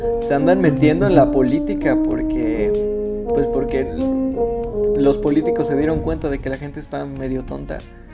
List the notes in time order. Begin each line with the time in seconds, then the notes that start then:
0.00 A#3
0.38 C4
1.08 D4
1.81 D#4
2.54 G#3
3.25 A#3
3.97 C4
4.36 A#3
4.71 G#3
5.41 A#3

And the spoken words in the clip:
se andan metiendo en la política porque, pues porque los políticos se dieron cuenta de que la gente está medio tonta